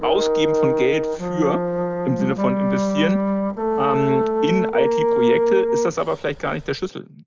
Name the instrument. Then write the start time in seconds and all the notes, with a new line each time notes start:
bassoon
0.00 D#3
1.18 F3
2.36 G3
3.55 A3
4.72 A#3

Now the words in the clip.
Ausgeben von Geld für, im Sinne mhm. von investieren, ähm, in IT-Projekte, ist das aber vielleicht gar nicht der Schlüssel.